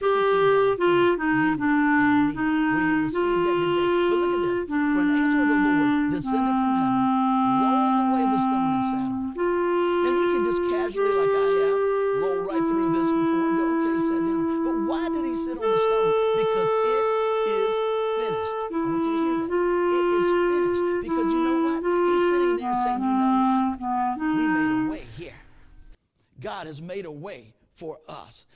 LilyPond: \new Staff \with { instrumentName = "clarinet" } { \time 4/4 \tempo 4 = 77 g'4 f'8 dis'8 d'4 dis'4 | f'2 d'2 | c'1 | f'2 g'2 |
e'1 | a'1 | e'4 f'2 e'4 | f'4 b8 c'4 b8 dis'4 | }